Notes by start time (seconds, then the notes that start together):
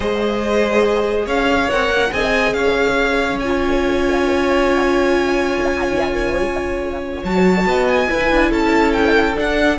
0.00 G#3 G#4 C5 D#5
1.25 C#4 C#5 F5
1.70 C4 A#4 F#5
1.89 A#3
2.11 C4 G#4 D#5 G#5
2.53 C#4 C#5 F5
3.39 F4 G#5
7.24 F#3 F#4 A5
7.66 B3 D#5
7.87 G#5
8.08 E4 B4
8.31 D4
8.50 C#4 A4 A5
8.92 G5
9.34 D4 F#5